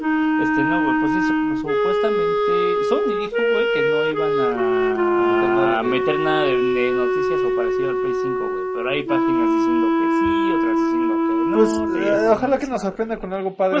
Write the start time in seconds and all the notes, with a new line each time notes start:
0.00 D#4
1.64 G#4
3.31 A#4
4.13 G#4
4.54 F#4
4.95 F4
5.79 F#4
9.06 E4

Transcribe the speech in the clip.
Este, no, güey, pues, sí, pues supuestamente Sony dijo, güey, que no iban A a meter meter nada de- noticias o parecido al Play 5, güey. Pero hay páginas diciendo que sí, otras diciendo que no. Pues eh, ojalá que nos sorprenda con algo padre.